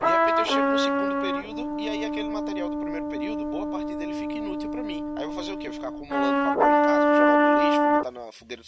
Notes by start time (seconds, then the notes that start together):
0.01 E4
0.48 C#4
1.44 D4
6.10 C#4
6.62 D4